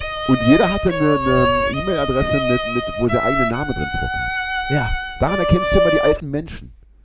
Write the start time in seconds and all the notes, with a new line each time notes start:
0.00 D#5
0.90 C#5
1.73 D#5
3.08 E5
3.53 F#5
5.27 D5